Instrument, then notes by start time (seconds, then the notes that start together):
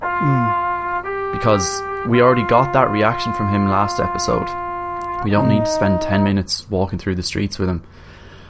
trombone
0.02 F4
1.03 G4
2.12 F4
5.29 D#4